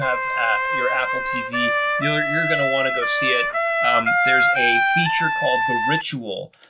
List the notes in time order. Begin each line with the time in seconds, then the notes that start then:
0.01 C5
1.52 D5
2.01 E5
3.01 D5
3.53 E5
4.05 F5
4.55 G5
5.04 A5